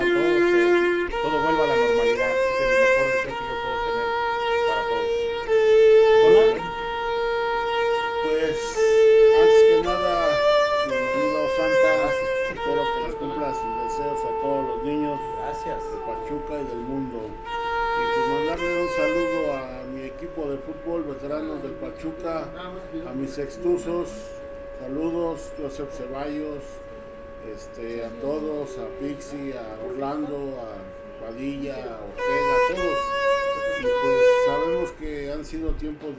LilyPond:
\new Staff \with { instrumentName = "violin" } { \time 4/4 \tempo 4 = 55 f'4 ais'4 c''4 ais'4~ | ais'4 a'4 ais'2 | a'4 d''4 c''4. ais'8 | a'1 |
ais'4 c''4 cis''2~ | cis''1~ | cis''1~ | cis''4. b'8 cis''4 b'4 | }